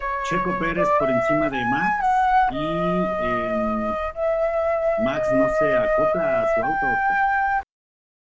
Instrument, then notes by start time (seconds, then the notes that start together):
flute
0.00 C#5
0.76 D5
0.99 E5
1.51 G#5
2.00 F#5
2.51 D#5
4.14 E5
5.13 D#5
6.13 E5
6.62 G5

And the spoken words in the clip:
Checo Pérez por encima de Max y eh, Max no se acopla a su auto, Oscar.